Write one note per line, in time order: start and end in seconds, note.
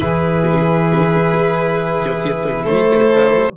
0.00 2.65 E3
0.00 3.50 E4
0.00 2.64 G#4
0.00 2.64 B4
2.64 3.50 A3
2.64 3.50 A4
2.64 3.50 C5